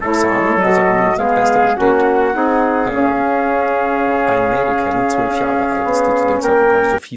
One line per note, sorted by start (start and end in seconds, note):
0.00 0.30 A3
0.00 0.59 E4
0.00 1.17 A4
0.00 0.60 C#5
0.30 0.55 G#3
0.55 1.13 F#3
0.55 1.18 F#4
0.55 1.18 D#5
1.18 1.77 G#3
1.18 1.74 B3
1.18 1.77 G#4
1.18 1.75 F5
1.74 2.34 A#3
1.74 2.32 C#4
1.74 2.35 F#4
1.74 2.91 F#5
2.32 2.92 C4
2.32 2.88 D#4
2.32 6.43 G#4
2.88 6.96 C#4
2.88 4.07 C#4
2.88 6.41 F5
4.07 5.23 C#3
5.26 5.84 C#4
5.84 6.41 B3
6.41 6.98 A#3
6.41 6.98 A#4
6.41 6.98 G5